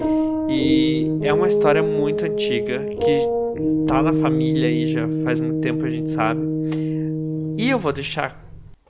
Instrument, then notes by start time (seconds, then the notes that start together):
tuba
0.00 D#4
0.60 D#3
1.19 G#3
2.99 A#3
3.55 D#3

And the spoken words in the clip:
E é uma história muito antiga que tá na família aí já faz muito tempo, a gente sabe. E eu vou deixar